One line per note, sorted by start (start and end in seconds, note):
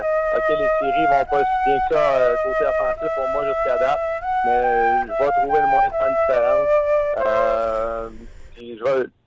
0.00 0.81 D#5
0.81 1.24 F5
1.26 1.89 F#5
1.92 2.11 E5
2.11 2.95 D#5
2.96 4.21 E5
4.21 4.62 F#5
4.62 5.04 G5
5.08 5.25 E5
5.25 5.46 F5
5.48 5.90 G5
5.91 6.32 E5
6.32 7.17 D5
7.18 7.61 C5